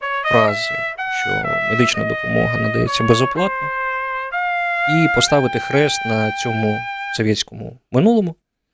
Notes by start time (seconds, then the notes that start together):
0.01 C#5
0.24 D#5
0.47 E5
0.97 F#5
1.44 E5
1.93 D#5
2.86 C#5
3.36 C5
4.31 F5
5.27 G5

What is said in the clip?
фрази що медична допомога надається безоплатно, і поставити хрест на цьому совєтському минулому,